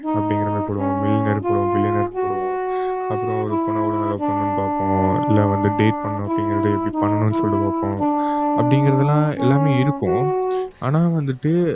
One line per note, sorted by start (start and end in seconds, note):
0.00 0.69 D#4
0.73 1.39 C#4
1.39 2.08 F4
2.10 3.45 F#4
3.45 4.14 E4
4.15 6.22 D4
6.22 6.90 E4
6.90 7.25 D#4
7.26 7.94 E4
7.94 9.32 D4
9.32 10.01 C#4
10.01 10.70 F#4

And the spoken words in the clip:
அப்படிங்கிற மாதிரி போடுவோம். மில்லினர் போடுவோம் பில்லியனர்னு போடுவோம். அப்புறம் ஒரு பொண்ணை ஒழுங்காக லவ் பண்ணணும்னு பார்ப்போம். இல்லை வந்து டேட் பண்ணணும் அப்படிங்கிறத எப்படி பண்ணணும்னு சொல்லிட்டு பார்ப்போம். அப்படிங்கிறதெல்லாம் எல்லாமே இருக்கும். ஆனால் வந்துட்டு